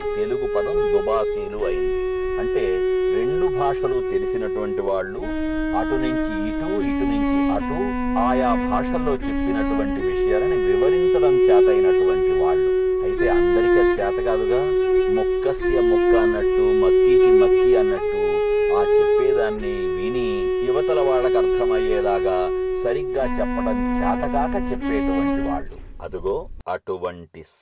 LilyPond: \new Staff \with { instrumentName = "viola" } { \time 4/4 \tempo 4 = 75 gis'2 fis'2~ | fis'2~ fis'8 dis'4.~ | dis'8 cis'4 b2 cis'8~ | cis'8 fis'2.~ fis'8~ |
fis'8 f'4 fis'2 f'8~ | f'8 fis'2 gis'4.~ | gis'8 fis'2.~ fis'8~ | fis'4 b2 cis'4 | }